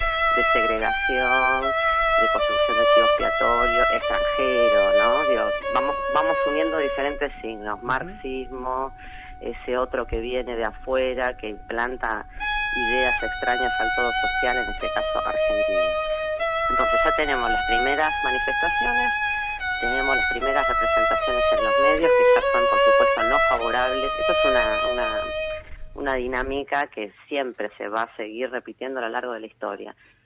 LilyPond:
\new Staff \with { instrumentName = "violin" } { \time 4/4 \tempo 4 = 75 e''4 g''4 e''4 d''4 | e''4 d''2 cis''4~ | cis''4 fis''2.~ | fis''2.~ fis''8 gis''8~ |
gis''8 fis''2 dis''4.~ | dis''8 e''4 fis''4 gis''4.~ | gis''8 fis''4 e''4 dis''8 cis''8 b'8 | cis''4 e''8 dis''2~ dis''8 | }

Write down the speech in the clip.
de segregación, de construcción de chivo expiatorio, extranjero, ¿no? Digo, vamos, vamos uniendo diferentes signos, marxismo, ese otro que viene de afuera, que implanta ideas extrañas al todo social, en este caso Argentina. Entonces ya tenemos las primeras manifestaciones, tenemos las primeras representaciones en los medios, que ya son, por supuesto, no favorables. Esto es una, una, una dinámica que siempre se va a seguir repitiendo a lo largo de la historia